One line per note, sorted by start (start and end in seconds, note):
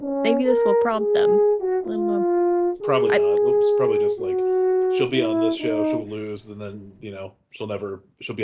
0.00 0.44 C#4
0.44 0.90 A#4
0.94 1.60 G#4
1.60 1.83 F#4
1.84 2.77 F4
2.80 4.17 G#4
4.17 5.10 F#4
5.12 5.59 E4
5.59 6.06 D#4